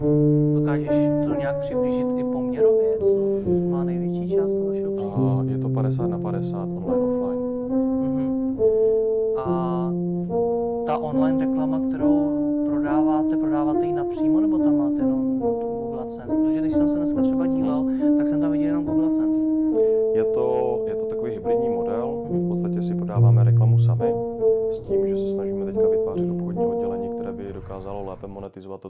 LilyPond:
\new Staff \with { instrumentName = "tuba" } { \time 4/4 \tempo 4 = 70 d4 d'8 cis'8 b4 a8 g8 | f4 g4 c4 f4 | b4 c'4 a4 f4 | ais4 c'4 d'4 dis'4 |
f'8 dis'8 d'8 c'8 ais4 dis'8 d'8 | c'4 d'4 dis'4 a4~ | a4 ais4 f4 ais,4 | ais8 a8 g4 a8 f8 ais4 | }